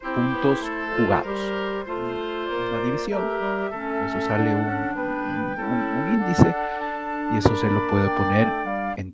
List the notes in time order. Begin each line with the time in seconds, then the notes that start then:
0.00 C4 E4 G4 C5
0.31 B3
0.60 A3 A4
0.92 F4
1.23 G3 G4 A#4
1.85 A3 F4 C5
2.45 A#3 D5
3.09 A3 G4 A#4 E5
3.39 G3
3.70 A3 C#4 A4
4.32 D4 F#5
4.64 C#4
4.95 B3 B4 G5
5.56 C#4 E4 A4
6.18 D4 F#5
6.79 A5
7.42 A#3 D5 B5
7.88 A5
8.05 G5
8.35 A3
8.64 G3 F5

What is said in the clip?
puntos jugados. Una división, eso sale un, un- índice y eso se lo puede poner en